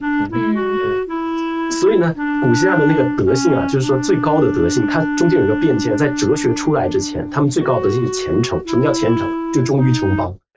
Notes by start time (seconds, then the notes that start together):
0.00 D4
0.29 E4
0.53 F#4
1.06 E4
2.14 D4
3.22 C#4
3.79 D4
7.57 F#4
8.64 E4
9.76 D#4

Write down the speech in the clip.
嗯嗯，所以呢，古希腊的那个德性啊，就是说最高的德性，它中间有一个变迁，在哲学出来之前，他们最高的德性是虔诚。什么叫虔诚？就忠于城邦，